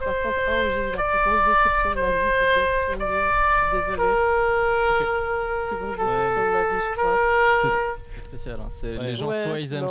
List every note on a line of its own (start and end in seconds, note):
0.00 0.97 C5
0.97 1.95 D5
1.95 2.95 C5
2.99 3.98 D5
3.98 5.98 A#4
5.98 6.96 A4
6.96 7.96 A#4